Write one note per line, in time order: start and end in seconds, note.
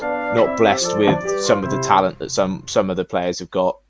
0.00 0.41 B3
0.00 0.41 D4
0.00 0.62 D5
0.00 0.40 F5
0.40 0.79 C4
0.40 0.62 E4
0.40 0.81 E5
0.62 0.82 G4
0.62 1.24 C5
0.79 1.20 F3
0.79 1.01 A4
0.79 1.61 D5
1.01 1.21 D4
1.22 1.63 G3
1.22 1.44 G4
1.22 1.64 B4
1.44 1.63 F4
1.61 2.04 C3
1.61 2.04 E4
1.61 2.04 G4
1.61 2.01 C5